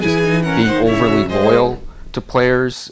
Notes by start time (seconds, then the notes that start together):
0.00 E3 E4 G#4 G#5
0.23 D#4
0.42 C#4 A#4 F#5
0.65 D#3 D#4 C5
0.85 C#3 E4 C#5 E5
1.06 F#4
1.28 G#3 G#4 C5 D#5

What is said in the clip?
just being overly loyal to players.